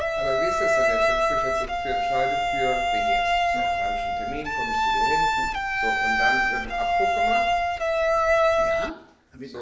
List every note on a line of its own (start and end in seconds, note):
0.00 1.67 E5
1.68 4.44 F5
4.44 5.54 A5
5.54 6.65 G5
6.69 7.79 F5
7.79 8.90 E5